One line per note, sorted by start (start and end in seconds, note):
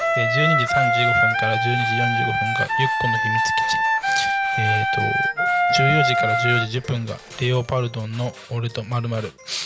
0.00 0.67 E5
0.67 1.33 F5
1.33 2.67 G5
2.68 4.02 A5
4.02 5.35 G5
5.36 6.69 F5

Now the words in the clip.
で、12時35分から12時45分がゆっこの秘密基地。えっ、と、14時から14時10分がレオパルドンの俺とまるまる。